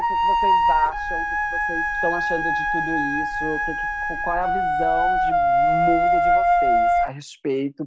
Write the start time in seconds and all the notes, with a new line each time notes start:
0.00 A#5
0.91 G#5
4.42 F#5
5.30 F5